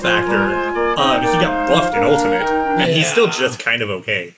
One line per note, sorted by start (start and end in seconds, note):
0.00 0.26 F3
0.00 0.95 F4
0.00 0.25 C5
0.00 0.97 G#5
0.25 0.49 G3
0.25 0.47 A#4
0.47 0.73 G#3
0.47 0.71 C5
0.74 0.97 A#3
0.74 0.97 D5
0.97 1.20 C4
0.97 1.92 D#4
0.97 1.21 D#5
0.97 1.44 G5
1.21 1.45 A#3
1.21 1.44 D5
1.44 1.67 G#3
1.44 1.92 C5
1.44 2.39 F5
1.67 1.91 F3
1.92 2.39 A#3
1.92 2.38 D4
1.92 2.86 A#4
2.38 2.86 D#3
2.38 2.62 D#4
2.38 2.86 G5
2.64 2.86 D4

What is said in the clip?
Factor, um, he got buffed in Ultimate, and he's still just kind of okay.